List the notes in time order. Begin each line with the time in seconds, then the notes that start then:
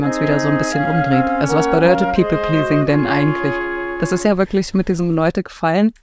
0.00 C4 D#4 G#4 D#5
0.71 C#4 F5
1.10 C4
1.43 A#3 C#5 F#5
1.81 F#3 A#4 F5
2.14 G#3 G#4 C5 D#5
2.53 F#4
2.86 C#3 F4 G#4 C#5